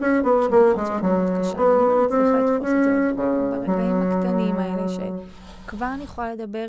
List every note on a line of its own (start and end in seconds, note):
0.00 0.23 C#4
0.23 0.49 B3
0.50 0.75 A#3
0.75 1.01 G#3
1.01 1.53 F#3
1.56 2.09 B3
2.09 2.61 C4
2.61 3.13 C#4
3.16 3.66 C#3
3.66 5.24 F#3